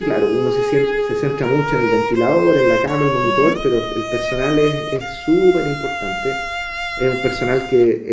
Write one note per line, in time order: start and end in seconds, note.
0.00 1.42 G#4
1.42 2.13 A#4
2.15 2.87 C5
2.87 3.55 C#5
3.55 4.98 D#5
5.00 7.86 F5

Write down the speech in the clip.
claro, uno se, siente, se centra mucho en el ventilador, en la cama, el monitor, pero el personal es súper importante. Es un personal que